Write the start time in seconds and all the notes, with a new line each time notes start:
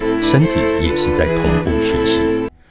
0.00 A2 C4 E4 A4
0.20 D4 B4
0.38 A3 E4 A4 C5
0.82 D3 F4 B4
1.25 E3 E4 G#4
1.45 D4
1.65 A2 C4 E4 A4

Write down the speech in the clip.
身体也是在同步学习。